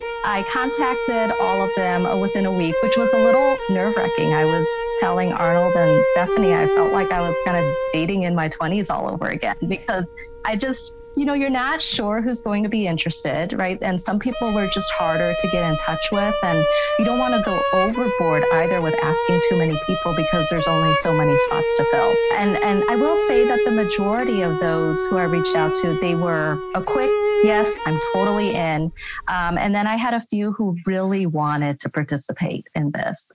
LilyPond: \new Staff \with { instrumentName = "violin" } { \time 4/4 \tempo 4 = 67 ais'2. c''4 | ais'2 c''4 g'4 | c''4 ais'2.~ | ais'1 |
dis''2 d''4 dis''8 cis''8 | b'4 ais'4 dis''4 cis''8 b'8 | ais'4 gis'2 fis'4~ | fis'2 gis'4 ais'4 | }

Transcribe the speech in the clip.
I contacted all of them within a week, which was a little nerve wracking. I was telling Arnold and Stephanie I felt like I was kind of dating in my 20s all over again because I just you know, you're not sure who's going to be interested, right? And some people were just harder to get in touch with. And you don't want to go overboard either with asking too many people because there's only so many spots to fill. And and I will say that the majority of those who I reached out to, they were a quick yes, I'm totally in. Um, and then I had a few who really wanted to participate in this.